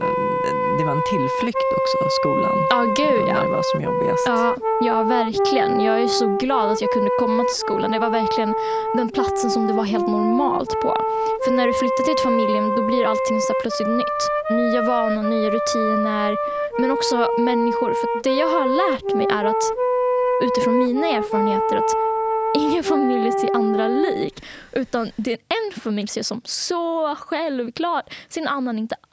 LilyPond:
\new Staff \with { instrumentName = "saxophone" } { \time 4/4 \tempo 4 = 79 b'2 c''2~ | c''4 b'4 a'4 g'4~ | g'8 a'8 b'4 a'2 | g'4 f'4 a'4 c''4~ |
c''2 d''4 dis''4 | d''2 ais'2 | c''4 g'8 a'8 b'4. gis'8 | a'2 g'2 | }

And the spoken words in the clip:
det var en tillflykt också, skolan. Ja, gud ja. När det var som jobbigast. Ja, ja, verkligen. Jag är så glad att jag kunde komma till skolan. Det var verkligen den platsen som det var helt normalt på. För när du flyttar till ett familjehem då blir allting så plötsligt nytt. Nya vanor, nya rutiner, men också människor. För det jag har lärt mig är att utifrån mina erfarenheter att ingen familj ser andra lik. Utan det är en familj ser som så självklart, en annan inte